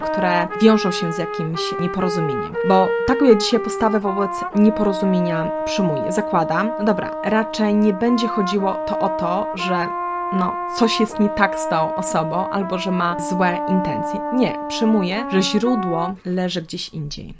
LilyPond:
\new Staff \with { instrumentName = "trombone" } { \time 4/4 \tempo 4 = 119 dis'4 gis'2 g'4 | gis'4 ais'4. gis'8 g'4 | f'4 dis'2.~ | dis'1 |
f'4 dis'2 f'4~ | f'2 dis'2~ | dis'4 e'4 d'2~ | d'2 cis'4 fis'4 | }